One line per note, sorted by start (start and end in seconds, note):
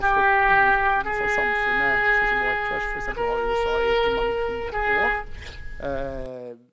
0.00 1.04 G4
1.04 3.14 G#4
3.16 4.72 A#4
4.72 5.24 G#4